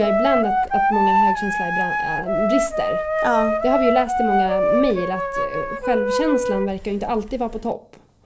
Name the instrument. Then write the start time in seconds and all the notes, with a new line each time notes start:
flute
0.00 E5
0.43 F#5
0.70 G5
0.91 A5
1.34 G#5
2.24 E5
2.70 D#5
3.59 E5
4.05 F#5
4.48 D5
4.94 C#5
5.81 B4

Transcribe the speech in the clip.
jag ibland att, att många högkänsliga äh, brister. Ja, Det har vi ju läst i många mejl att eh, självkänslan verkar ju inte alltid vara på topp.